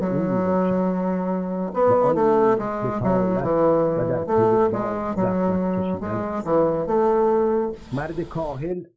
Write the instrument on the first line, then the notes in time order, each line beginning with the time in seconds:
bassoon
0.00 F#3
1.73 B3
2.14 A3
2.58 G#3
3.03 F#3
3.42 E3
4.26 A3
4.72 G#3
5.15 F#3
6.00 G#3
6.44 E3
6.86 A3